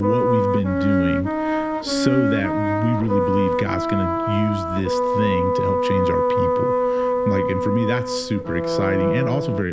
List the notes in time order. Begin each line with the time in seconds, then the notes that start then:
0.00 B3
0.63 C#4
1.23 D#4
1.85 C#4
2.42 D#4
3.07 B3
3.64 E4
4.83 B3
8.44 E3